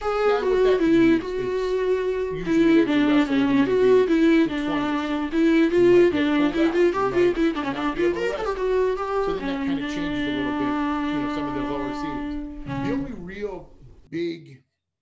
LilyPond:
\new Staff \with { instrumentName = "viola" } { \time 4/4 \tempo 4 = 147 gis'4 fis'4 e'4 fis'4~ | fis'2 e'4 d'4 | cis'4 fis'4 e'4 d'4~ | d'4 e'4 f'4 d'4 |
e'8 f'8 g'8 f'8 e'8 d'16 cis'16 d'8 f'8 | ais'8 a'16 g'16 fis'4 g'4 cis'4 | d'1~ | d'2. cis'4 | }